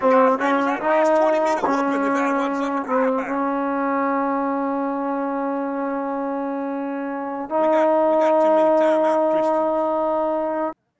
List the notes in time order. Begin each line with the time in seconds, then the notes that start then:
0.01 C4
0.38 C#4
0.80 D#4
1.65 C#4
2.86 C4
3.26 C#4
7.49 D#4